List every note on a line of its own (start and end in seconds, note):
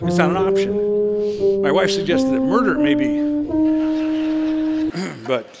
0.01 0.36 F3
0.36 0.67 G3
0.67 1.37 G#3
1.38 2.08 G3
2.10 2.75 C4
2.75 3.45 D4
3.49 4.88 D#4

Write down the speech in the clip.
It's not an option. My wife suggested that murder may be, but.